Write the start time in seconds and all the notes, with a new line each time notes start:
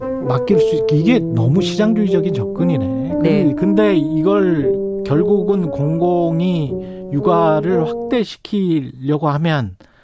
0.00 C4
0.24 B3
0.51 A3
1.00 E3
1.55 F3
2.07 G3
2.57 C4
3.09 D4
3.56 D#4
4.61 G3
5.13 G#3
5.64 C#4
6.68 F#3
7.18 G#3
7.69 A#3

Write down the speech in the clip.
맡길 수 이게 너무 시장주의적인 접근이네. 그 네. 근데 이걸 결국은 공공이 육아를 확대시키려고 하면